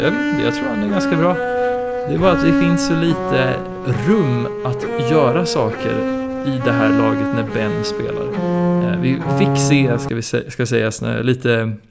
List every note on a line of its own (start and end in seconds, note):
0.00 0.88 D4
0.90 1.29 C#4
1.29 2.17 B3
2.21 3.07 C#4
3.07 3.95 F#3
3.95 4.84 G#3
4.84 5.73 A#3
5.75 6.59 C4
6.59 7.47 C#4
7.47 8.35 G#3
8.35 9.23 F3
9.24 10.09 C#3